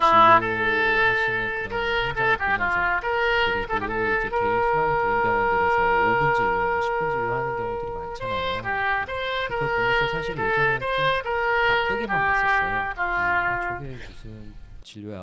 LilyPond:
\new Staff \with { instrumentName = "oboe" } { \time 4/4 \tempo 4 = 139 e'4 a'2. | ais'4 a'8 g'8 f'4 ais'4~ | ais'8 a'16 g'16 a'4 ais'2~ | ais'1~ |
ais'2. c''4 | g'4 c''4 ais'2 | a'4 c''4 ais'2 | g'2 f'2 | }